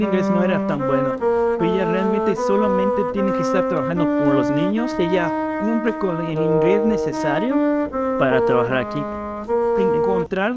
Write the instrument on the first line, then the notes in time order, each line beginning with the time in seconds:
bassoon
0.00 G3
0.78 C4
1.19 A#3
1.58 A3
2.35 B3
3.15 C4
3.94 D4
4.75 D#4
6.33 D#3
7.11 D#4
7.49 D4
7.91 C4
8.29 A#3
8.68 G#3
9.46 A#3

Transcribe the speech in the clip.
de inglés no era tan bueno. Pero ella realmente solamente tiene que estar trabajando con los niños. Ella cumple con el inglés necesario para trabajar aquí. Encontrar